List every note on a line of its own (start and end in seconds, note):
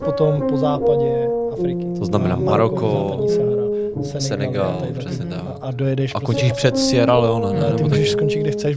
0.00 0.39 C#4
0.39 0.78 C4
0.80 1.57 A#3
1.57 2.36 F3
2.37 3.15 F#3
3.15 3.94 G#3
3.95 6.31 C#3
6.31 6.70 C#4
6.71 7.11 C4
7.13 7.89 A#3
7.89 8.68 G#3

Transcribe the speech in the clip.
potom po západě Afriky. To znamená Na Maroko, západní Hmm. Sahara, Senegal, Senegal, tady přesně tak. a, a dojedeš A prostě končíš vlastně- před Sierra Leone, ne? Ne, ty můžeš taky? skončit, kde chceš.